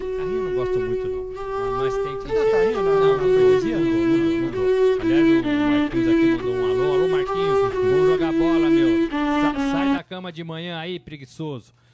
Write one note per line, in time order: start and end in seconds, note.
0.00 1.35 F#4
1.35 2.26 G4
2.29 2.74 A4
2.74 3.19 G4
3.19 3.61 F#4
3.61 4.52 E4
4.52 4.98 F#4
5.02 5.43 E4
5.43 5.88 D4
5.93 6.38 E4
6.39 7.26 F#4
7.26 7.71 G4
7.73 8.18 F#4
8.18 9.09 E4
9.11 9.54 D4
9.54 9.98 C#4